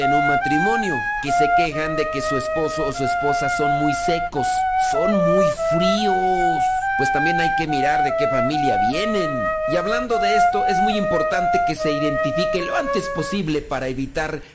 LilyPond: \new Staff \with { instrumentName = "flute" } { \time 4/4 \tempo 4 = 143 f''4 g''4 gis''4 f''4 | dis''2. f''4~ | f''2~ f''16 fis''4. e''16~ | e''16 d''4 e''4 fis''4.~ fis''16~ |
fis''16 g''2 fis''4 e''8.~ | e''16 fis''4 dis''2~ dis''8. | f''4 fis''4 dis''4 f''4 | dis''2 cis''2 | }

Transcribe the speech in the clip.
en un matrimonio, que se quejan de que su esposo o su esposa son muy secos, son muy fríos pues también hay que mirar de qué familia vienen. Y hablando de esto, es muy importante que se identifique lo antes posible para evitar